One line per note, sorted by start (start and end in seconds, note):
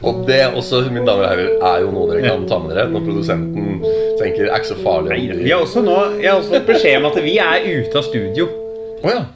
0.03 0.95 F#3
0.95 1.42 B3
1.42 1.90 A3
1.90 2.38 G#3
2.39 2.83 F#3
2.83 3.78 E3
3.80 4.75 A3
4.76 5.71 F#3
5.71 6.64 G#3
6.64 9.02 A3